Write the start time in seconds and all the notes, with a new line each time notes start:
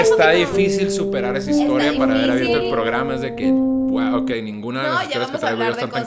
0.00 A3
0.51 G3
1.46 D4
1.95 C4
2.45 A#3
3.41 C4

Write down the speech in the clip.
Está fofito. difícil superar esa Está historia para haber abierto el programa. Es de que, wow, ok, ninguna de No, las historias que traigo yo están tan